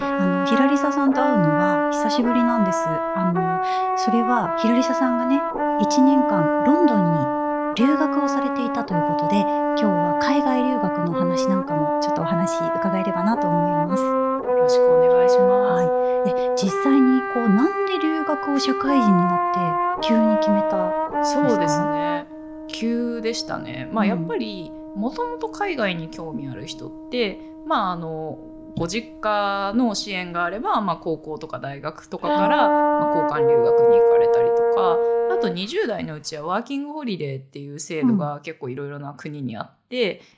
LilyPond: \new Staff \with { instrumentName = "trombone" } { \time 4/4 \tempo 4 = 54 cis'4 d'4 e'4 fis'4 | e'4 d'2 cis'4 | d'2 c'8 d'8 e'4 | d'8 c'8 b2 g'4~ |
g'4 f'4 dis'4 d'4 | dis'1~ | dis'1~ | dis'4 d'4 ais2 | }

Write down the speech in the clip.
あの、ひらりささんと会うのは久しぶりなんです。あの、それは、ひらりささんがね、1年間ロンドンに 留学をされていたということで、今日は海外留学の話なんかもちょっとお話伺えればなと思います。よろしくお願いします。はい。え、実際にこう、なんで留学を社会人になって急に決めたそうですね。急でしたね。まあうんやっぱり、もともと海外に興味ある人って、まああの、ご実家の支援があれば、まあ高校とか大学とかから、まあ交換留学に行かれたりとか、あと20代のうちはワーキングホリデーっていう制度が結構いろいろな国にあって、